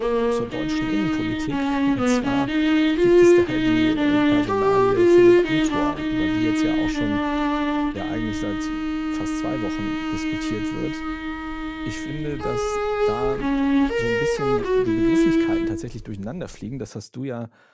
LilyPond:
\new Staff \with { instrumentName = "viola" } { \time 4/4 \tempo 4 = 121 ais4 dis'2 cis'4 | b8 cis'8 dis'4 f'4 dis'4 | d'4 g'4 f'4 dis'8 d'8 | dis'2 d'2 |
dis'1~ | dis'1~ | dis'4 gis'2 cis'4 | ais'4 gis'8 fis'8 e'2 | }